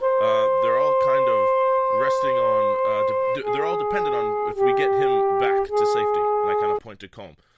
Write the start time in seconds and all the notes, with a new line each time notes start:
0.00 C5
3.40 G#4
4.53 G4
5.66 G#4